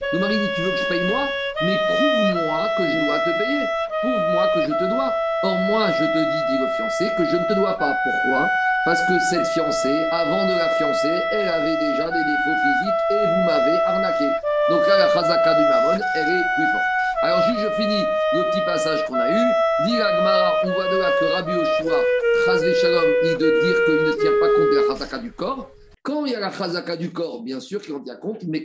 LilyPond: \new Staff \with { instrumentName = "clarinet" } { \time 4/4 \tempo 4 = 77 cis''2 dis''4 e''4~ | e''4 dis''4 e''2~ | e''2 fis''2 | e''2.~ e''8 fis''8~ |
fis''8 e''2 d''4 e''8~ | e''8 fis''4. e''8 dis''4.~ | dis''8 e''4 dis''4 cis''4 dis''8 | b'8 ais'8 b'4 ais'4 gis'4 | }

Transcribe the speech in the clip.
Le mari dit, tu veux que je paye moi? Mais prouve-moi que je dois te payer prouve-moi que je te dois. Or, moi, je te dis, dit le fiancé, que je ne te dois pas. Pourquoi? Parce que cette fiancée, avant de la fiancer, elle avait déjà des défauts physiques et vous m'avez arnaqué. Donc là, la chazaka du mamon, elle est plus forte. Alors, juste, je finis le petit passage qu'on a eu. Dit Agmara, on voit de là que Rabbi Oshua, Chazve Shalom, il de dire qu'il ne tient pas compte de la chazaka du corps. Quand il y a la chazaka du corps, bien sûr qu'il en tient compte, mais